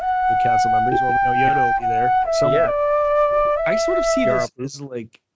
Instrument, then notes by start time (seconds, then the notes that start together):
flute
0.00 F#5
0.90 G5
1.80 F#5
2.25 E5
2.67 D5
3.56 E5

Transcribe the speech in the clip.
the council members. Well, we know Yoda Yeah. will be there somewhere. Yeah. I sort of see this as like